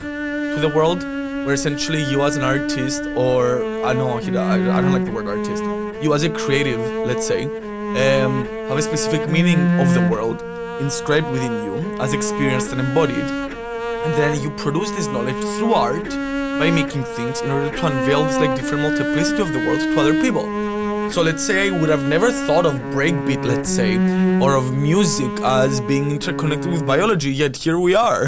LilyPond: \new Staff \with { instrumentName = "cello" } { \time 4/4 \tempo 4 = 71 d'4 cis'4 d'2 | a4 fis4 gis4 a4~ | a4 gis4 a4 f4 | ais2 gis4 cis'4 |
ais4 gis2 cis'4 | ais4 c'4 d'4 dis'4 | gis4 cis'2 cis4 | fis4 gis2 cis4 | }